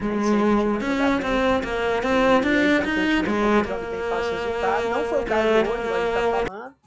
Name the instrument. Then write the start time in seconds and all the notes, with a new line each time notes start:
cello
0.01 G#3
0.81 C#4
1.22 C4
1.63 A#3
2.02 C4
2.43 D4
2.84 D#4
3.26 G#3
3.64 A#3
5.27 A3
5.65 A#3